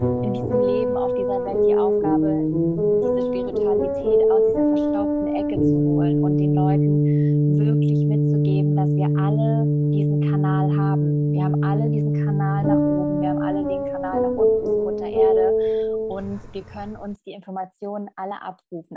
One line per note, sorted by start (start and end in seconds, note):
0.00 0.49 B2
0.50 1.50 B3
1.52 2.02 G#3
2.02 2.52 D#3
2.52 2.76 E3
2.76 3.01 G#3
3.01 3.52 B3
3.53 3.78 G#3
3.78 4.03 C#4
4.04 4.54 A3
4.54 5.55 D4
5.56 12.62 D3
12.63 13.62 D4
13.62 14.12 C#4
14.13 14.37 B3
14.37 14.62 A3
14.64 15.13 G#3
15.13 16.13 A3